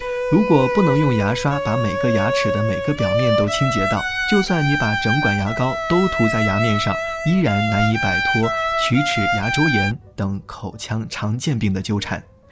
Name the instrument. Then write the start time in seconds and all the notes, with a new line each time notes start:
violin
0.00 B4
1.50 C#5
2.97 D5
3.47 E5
3.96 F#5
4.47 G5
5.45 E5
7.45 F5
7.93 G5
8.42 E5
8.94 F5
9.42 G5